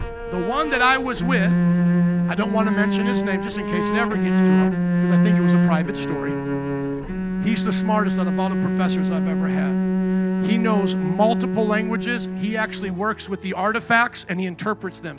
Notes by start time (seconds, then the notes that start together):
0.00 A#3
1.18 F3
2.36 G3
3.52 G#3
4.13 F#3
4.71 F3
5.84 C#3
7.08 F#3